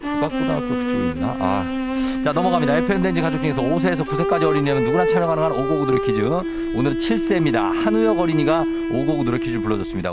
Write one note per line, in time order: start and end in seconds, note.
0.02 0.30 D4
0.30 0.56 C4
0.56 1.15 B3
1.15 2.32 C4
2.33 2.91 B3
2.91 4.06 C4
4.06 4.64 G4
4.65 5.23 A4
5.24 6.40 G4
6.41 10.04 E4